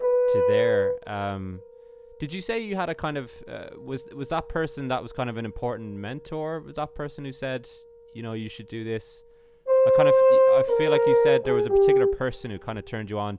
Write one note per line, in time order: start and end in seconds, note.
0.00 1.01 B4
1.01 9.66 A#4
9.66 10.68 C5
10.68 11.44 A#4
11.45 11.69 G#4
11.69 12.19 G4